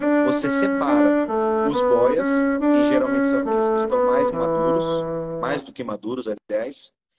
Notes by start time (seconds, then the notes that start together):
0.00 D4
0.41 C#4
0.86 D4
1.27 A3
1.71 B3
2.17 C#4
2.59 D4
3.02 C#4
3.45 A3
3.89 B3
4.31 E3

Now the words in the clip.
você separa os boias, que geralmente são aqueles que estão mais maduros, mais do que maduros, aliás,